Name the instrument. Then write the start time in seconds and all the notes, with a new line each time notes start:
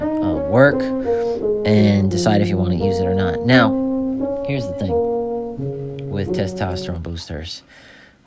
tuba
0.00 D#4
0.34 C#4
0.71 C4
1.05 A#3
1.41 G#3
1.76 F#3
2.09 F3
2.79 A#3
3.49 C4
4.20 C#4
4.88 A#3
5.57 C#3
6.28 F#3